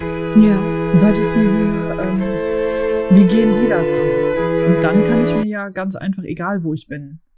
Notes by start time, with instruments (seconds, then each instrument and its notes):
0.00 cello E3, viola E4, violin G#4 B4
2.18 cello A3, violin A4 C5
3.27 cello D3, viola F4, violin B4
4.34 cello E3, viola E4, violin G#4
4.91 viola D4